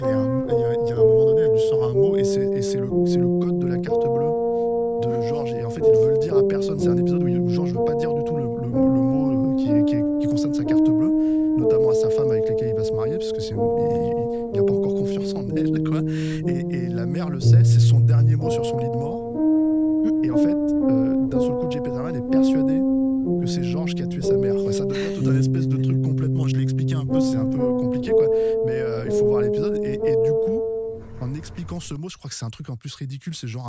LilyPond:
\new Staff \with { instrumentName = "tuba" } { \time 4/4 \tempo 4 = 62 c'8 ais8 a4 g4 f4 | ais2 a8 g8 f4 | ais4 c'4 d'4 dis'4 | a2 ais4 g4 |
dis4 f4 ais,4 ais4 | dis'4 d'8 c'8 b4 c'4 | f4 g4 c2 | c'8 b8 a4 gis4 a4 | }